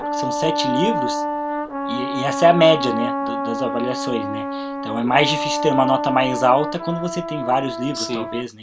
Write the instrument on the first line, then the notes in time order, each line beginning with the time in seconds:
trombone
0.00 D4
1.68 C#4
5.10 D4
6.77 E4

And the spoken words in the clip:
Porque são sete livros e, e essa é a média, né? do- das avaliações, né? Então é mais difícil ter uma nota mais alta quando você tem vários livros, Sim. talvez, né?